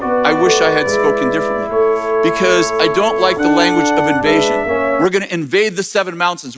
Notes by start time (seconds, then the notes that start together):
0.00 B3 F#4 B4 D5
0.42 A3
0.86 G#3 E4
1.68 A3 A4 C#5
3.36 D4 F#5
3.42 D4
4.21 G#3 B4 E5
4.65 A#3 C#4 C#5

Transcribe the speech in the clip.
I wish I had spoken differently because I don't like the language of invasion. We're going to invade the seven mountains.